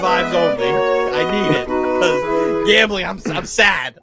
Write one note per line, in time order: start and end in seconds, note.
0.00 0.56 G#3
0.00 0.58 B3
0.00 0.55 B4
0.00 0.30 E5
0.30 0.58 D5
0.56 1.10 A#3
0.56 1.65 F#4
0.56 1.09 C#5
0.56 1.12 C#5
1.09 1.63 B3
1.09 1.64 B4
1.09 1.67 D#5
1.63 2.18 B2
1.63 2.19 D#4
1.63 2.20 F#4
1.63 2.77 B4
2.20 2.74 E3
2.20 2.75 E4
2.20 2.75 G#4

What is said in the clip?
vibes only. I need it because gambling. I'm I'm sad.